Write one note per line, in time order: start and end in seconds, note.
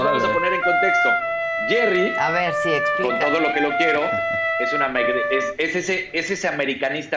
0.00 0.61 C5
0.61 1.21 F5
1.21 2.44 E5
2.45 3.06 D5
3.08 3.37 E5
3.37 3.53 F5
3.53 3.68 G5
3.69 4.00 F5
4.00 4.93 E5
4.95 5.57 D5